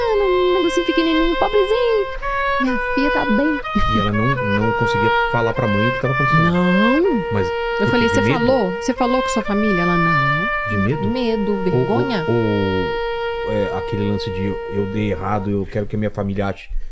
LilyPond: \new Staff \with { instrumentName = "oboe" } { \time 4/4 \tempo 4 = 124 c''1~ | c''8 cis''4 b'2 dis''8~ | dis''8 cis''8 b'8 ais'2 c''8~ | c''8 d''4 c''4 ais'4.~ |
ais'2~ ais'8 c''4 d''8~ | d''2~ d''8 ais'4.~ | ais'1~ | ais'1 | }